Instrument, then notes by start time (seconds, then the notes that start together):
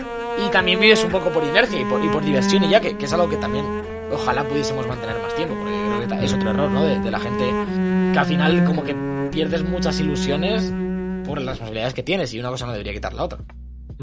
cello
0.00 A#3
0.56 A3
1.12 A#3
1.67 G#3
2.19 G3
2.78 G#3
3.84 A3
4.93 A#3
5.48 G#3
6.02 G3
7.15 G#3
7.67 F#3
8.20 F3
8.77 C#3
9.31 F#3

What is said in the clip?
y también vives un poco por inercia y por, y por diversión y ya, que, que es algo que también ojalá pudiésemos mantener más tiempo, porque creo que es otro error, ¿no? De, de la gente que al final como que pierdes muchas ilusiones por las responsabilidades que tienes y una cosa no debería quitar la otra.